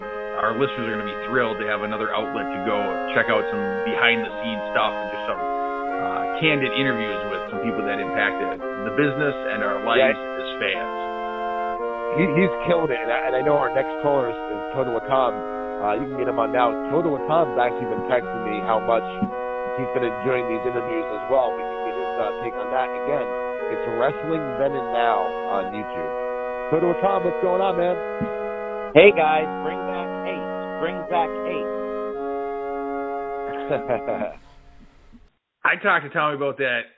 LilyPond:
<<
  \new Staff \with { instrumentName = "flute" } { \time 4/4 \tempo 4 = 56 dis''2 f''4 g''4 | gis''4 f''4 dis''4 f''4 | e''2 f''4 d''4 | g''4 fis''2 e''4 |
fis''2 dis''4. e''8 | fis''4 dis''4. e''8 fis''4 | dis''2 e''4 fis''4 | dis''2 f''2 | }
  \new Staff \with { instrumentName = "clarinet" } { \time 4/4 c''2 cis''2 | c''4 gis'8 ais'8 c''4 ais'4 | c''2. ais'4~ | ais'2 gis'2 |
fis'4 ais'4 b'2 | cis''4 b'2 cis''4 | b'2. ais'4~ | ais'4 gis'2. | }
  \new Staff \with { instrumentName = "trombone" } { \time 4/4 gis'2. ais'4 | dis'4 f'8 fis'8 gis'4 g'8 f'8 | g'2 f'2 | dis'2. cis'4~ |
cis'4 fis'2.~ | fis'2 gis'4 fis'4~ | fis'2 gis'4 cis'4~ | cis'4 c'4 cis'2 | }
  \new Staff \with { instrumentName = "bassoon" } { \time 4/4 gis2 cis'8 c'8 ais4 | gis4 cis'4 gis4 cis'4 | c'2 a4 ais4 | dis'2 c'4 cis'4 |
ais4 fis4 b2 | ais4 b4 ais8 gis8 ais4 | b4 ais4 gis4 fis4~ | fis4 gis4 cis2 | }
>>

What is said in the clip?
our listeners are going to be thrilled to have another outlet to go check out some behind the scenes stuff and just some uh, candid interviews with some people that impacted the business and our lives yeah. as fans. He, he's killing it. And I, and I know our next caller is, is Toto Tom. Uh, you can get him on now. Toto Tom's actually been texting me how much he's been enjoying these interviews as well. And we can get his uh, take on that. Again, it's Wrestling Then and Now on YouTube. Toto Tom, what's going on, man? Hey, guys, bring back Ace. Bring back Ace. I talked to Tommy about that